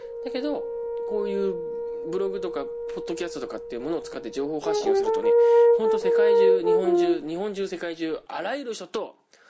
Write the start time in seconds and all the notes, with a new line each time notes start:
0.00 A#4
4.62 G#4
4.84 G4
5.04 A4
5.22 A#4
5.82 A4
6.02 A#4
6.63 A4
6.83 F4